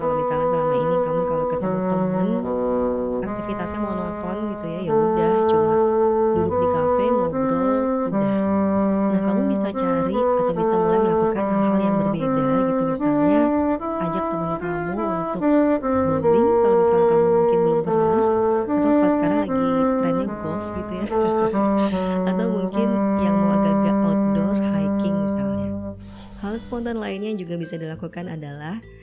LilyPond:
\new Staff \with { instrumentName = "bassoon" } { \time 4/4 \tempo 4 = 74 b2 fis4 b,4 | gis2 a2 | b4 c'4 g2 | c'8 b8 a4 g4 c'4 |
d'4 e'4 f'8 e'8 d'8 c'8 | ais2 a4 d'4 | c'4 gis4 a8 g8 fis4 | g1 | }